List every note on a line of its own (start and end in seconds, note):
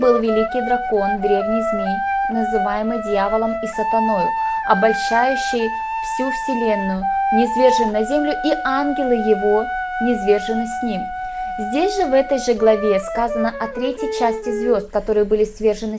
0.00 0.23 D5
0.26 0.48 E5
0.48 0.94 F#5
0.95 1.18 G5
1.19 1.39 F#5
1.39 1.85 E5
1.85 2.32 G5
2.32 2.78 F#5
2.81 3.72 E5
3.72 4.63 A5
4.63 5.56 G5
5.57 6.97 A5
7.00 7.44 G5
7.44 7.90 A5
7.91 12.56 F#5
12.56 13.01 D5
13.01 13.25 E5
13.26 13.50 D5
13.51 13.72 C#5
13.72 13.95 B4
13.97 14.41 A4
14.41 14.88 G#4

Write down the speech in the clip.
был великий дракон, древний змей, называемый дьяволом и сатаною, обольщающий всю вселенную, низвержен на землю, и ангелы его низвержены с ним». Здесь же в этой же главе сказано о третьей части звезд, которые были свержены